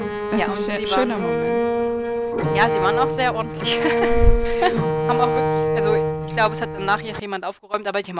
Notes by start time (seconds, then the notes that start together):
0.00 G#3
1.19 A#3
2.42 D#3
3.62 A#3
4.77 D#3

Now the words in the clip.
Das ja, ist ein schöner waren, Moment. Ja, sie waren auch sehr ordentlich. haben auch wirklich, also ich glaube, es hat danach hier jemand aufgeräumt, aber die haben